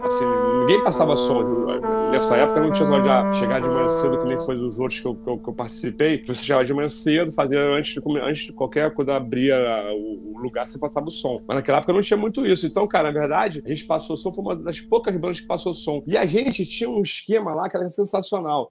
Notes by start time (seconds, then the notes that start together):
0.00 B3
0.90 B2
1.81 A3
2.67 G3
3.59 E3
4.46 A3